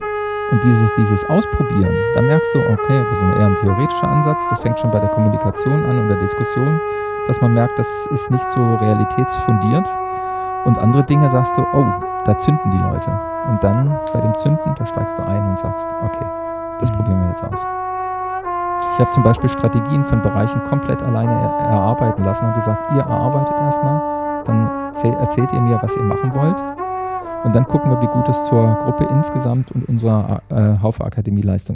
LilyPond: \new Staff \with { instrumentName = "trombone" } { \time 4/4 \tempo 4 = 65 gis'2 ais'4 gis'4 | f'4 dis'4 gis'2~ | gis'4 fis'2. | f'4 fis'4 e'4 dis'4 |
e'2. fis'4 | f'4 cis'2 d'4 | e'4 d'4. cis'8 d'8 fis'8 | g'8 cis'8 fis'8 e'8 d'2 | }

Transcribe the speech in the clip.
Und dieses, dieses Ausprobieren, da merkst du, okay, das ist ein eher ein theoretischer Ansatz, das fängt schon bei der Kommunikation an oder Diskussion, dass man merkt, das ist nicht so realitätsfundiert. Und andere Dinge sagst du, oh, da zünden die Leute. Und dann bei dem Zünden, da steigst du ein und sagst, okay, das Mhm. probieren wir jetzt aus. Ich habe zum Beispiel Strategien von Bereichen komplett alleine er erarbeiten lassen, habe gesagt, ihr erarbeitet erstmal, dann erzäh- erzählt ihr mir, was ihr machen wollt. Und dann gucken wir, wie gut es zur Gruppe insgesamt und unserer äh, Haufe Akademieleistung